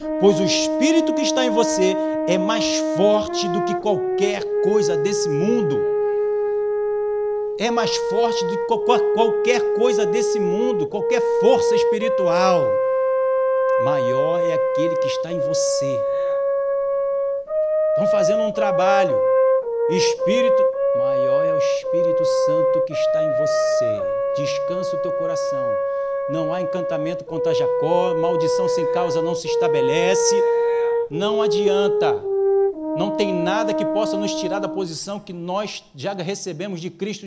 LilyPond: \new Staff \with { instrumentName = "horn" } { \time 4/4 \tempo 4 = 55 dis'2. f'8 fis'8 | gis'2. ais'4 | gis'2 ais'4 c''4~ | c''2 cis''2 |
dis''4 cis''8 c''8 ais'8 c''8 cis''4 | c''4 dis''4 cis''2~ | cis''4 b'2 ais'4~ | ais'8 gis'4 g'8 dis'2 | }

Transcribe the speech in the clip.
pois o espírito que está em você é mais forte do que qualquer coisa desse mundo. É mais forte do que qualquer coisa desse mundo, qualquer força espiritual. Maior é aquele que está em você. Estão fazendo um trabalho Espírito, maior é o Espírito Santo que está em você. Descansa o teu coração. Não há encantamento contra Jacó, maldição sem causa não se estabelece. Não adianta. Não tem nada que possa nos tirar da posição que nós já recebemos de Cristo